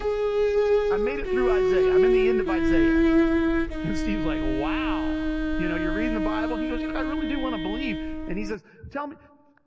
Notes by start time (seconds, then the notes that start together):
0.00 G#4
1.25 F#4
2.46 E4
3.69 D#4